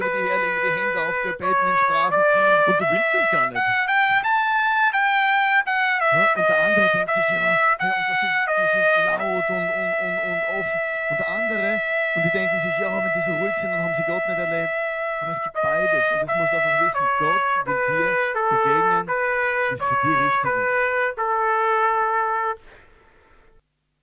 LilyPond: \new Staff \with { instrumentName = "trumpet" } { \time 4/4 \tempo 4 = 85 b'2 cis''4 d''4 | e''4 fis''8 g''8 a''4 g''4 | fis''8 e''8 dis''4 e''4 fis''4 | dis''4 e''2.~ |
e''1~ | e''2 dis''4 e''4 | cis''4 b'4 a'4 b'4 | cis''4 b'4 a'2 | }